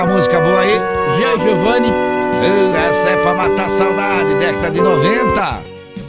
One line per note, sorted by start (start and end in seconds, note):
0.00 0.67 B3
0.00 1.20 F#4
0.00 0.71 B4
0.06 0.69 D5
0.69 1.37 F#3
0.69 1.39 A#4
0.69 1.37 C#5
1.23 1.36 E4
1.36 2.71 B3
1.36 4.73 D4
1.36 2.72 F#4
1.36 2.72 B4
2.71 3.39 F#3
2.71 3.39 A4
2.71 3.38 D5
3.38 4.74 G3
3.38 5.09 G4
3.38 4.73 B4
4.74 5.41 A3
4.74 5.41 C4
4.74 5.41 C5
5.09 5.41 F#4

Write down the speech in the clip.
uma música boa aí? Gia Giovanni. Essa é pra matar saudade, década de 90.